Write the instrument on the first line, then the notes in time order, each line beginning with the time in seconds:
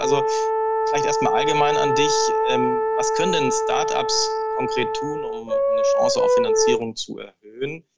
horn
0.00 A4
5.47 C#5
6.14 B4
6.45 A4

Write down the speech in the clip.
Also vielleicht erstmal allgemein an dich. Ähm, was können denn Startups konkret tun, um, um eine Chance auf Finanzierung zu erhöhen?